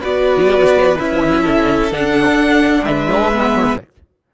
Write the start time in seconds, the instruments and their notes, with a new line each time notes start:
0.00 cello B3, viola F#4, violin B4 D5
0.98 cello C#4, viola E4, violin E5
1.41 violin A4
1.91 cello D4, viola D4, violin F#5
2.82 cello G#3, violin B4 E5
3.33 viola B3